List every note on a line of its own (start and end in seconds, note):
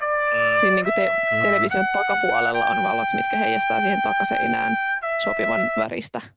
0.00 0.83 D5
0.84 1.68 E5
1.69 2.53 F#5
2.54 5.02 G5
5.02 5.84 E5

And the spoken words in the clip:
Mm. Siinä niin kuin te- mm. television takapuolella on valot, mitkä heijastaa siihen takaseinään sopivan väristä